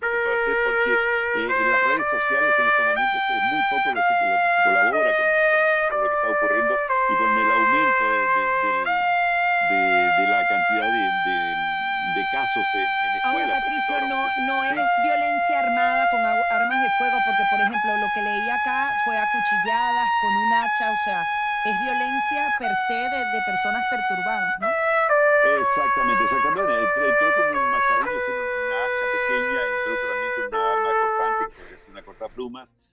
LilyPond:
\new Staff \with { instrumentName = "trumpet" } { \time 4/4 \tempo 4 = 61 ais'4. c''8 d''4 g''4 | f''4 dis''4 d''4 c''4~ | c''4 f''2 g''4~ | g''2. f''4~ |
f''4 g''4 gis''2 | ais''4 gis''2 fis''4~ | fis''4 e''8 d''8 cis''4 d''4 | cis''8 b'2~ b'8 a'4 | }